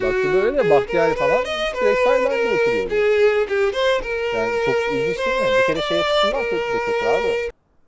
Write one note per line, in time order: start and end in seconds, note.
0.00 0.55 F#4
0.58 0.87 G#4
0.87 1.16 A#4
1.16 1.44 B4
1.44 1.73 D#5
1.73 2.29 B4
2.29 2.87 A#4
2.89 3.47 G#4
3.48 3.72 G4
3.72 4.01 C5
4.02 5.17 A#4
5.17 5.74 C5
5.75 6.33 D5
6.33 7.49 A#4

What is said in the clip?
baktığında öyle de Bahtiyari falan direkt sideline'da oturuyordu. Yani çok ilginç değil mi? Bir kere şey açısından kötü de kötü abi.